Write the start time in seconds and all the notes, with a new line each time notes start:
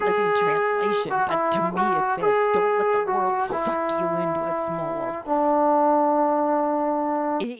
0.00 G#4
1.09 F#4
1.29 E4
1.76 F#4
2.21 G#4
3.06 F#4
3.52 E4
5.25 D4